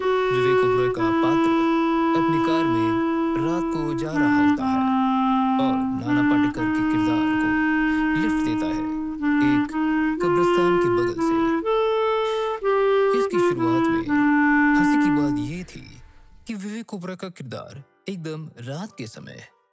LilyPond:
\new Staff \with { instrumentName = "clarinet" } { \time 4/4 \tempo 4 = 124 fis'2 e'2~ | e'1~ | e'8 d'4 c'2~ c'8~ | c'8 d'4 dis'2~ dis'8~ |
dis'2. d'4 | dis'4 f'2 e'4 | a'2 g'4. f'8 | e'4 d'2. | }